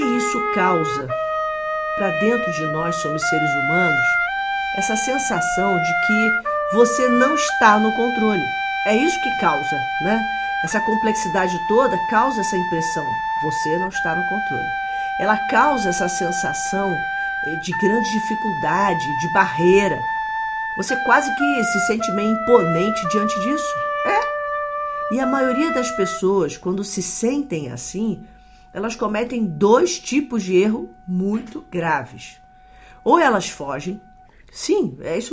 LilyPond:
\new Staff \with { instrumentName = "trumpet" } { \time 4/4 \tempo 4 = 56 gis'4 dis''2 f''4 | g''4 f''4 d''4 g''4~ | g''2 a''2~ | a''4 g''2.~ |
g''8 a''2. g''8 | f''8 e''4 d''2 e''8~ | e''8 fis''2.~ fis''8~ | fis''1 | }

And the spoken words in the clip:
isso causa para dentro de nós, somos seres humanos, essa sensação de que você não está no controle? É isso que causa, né? Essa complexidade toda causa essa impressão. Você não está no controle. Ela causa essa sensação eh, de grande dificuldade, de barreira. Você quase que se sente meio imponente diante disso. É, e a maioria das pessoas, quando se sentem assim, elas cometem dois tipos de erro muito graves. Ou elas fogem, sim, é isso